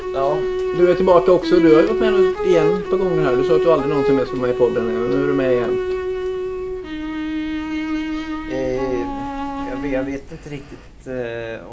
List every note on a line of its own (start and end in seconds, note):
0.00 1.42 F#4
1.42 1.87 E4
1.87 2.34 F#4
2.35 2.82 G#4
2.84 3.78 F#4
3.78 4.25 G#4
4.26 6.83 F#4
6.83 8.72 D#4
8.76 10.17 C#4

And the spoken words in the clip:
Ja, du är tillbaka också. Du har ju varit med nu igen på gånger här. Du sa att du aldrig någonsin mer skulle vara med i podden. men Nu är du med igen. Eh, jag, vet, jag vet inte riktigt eh,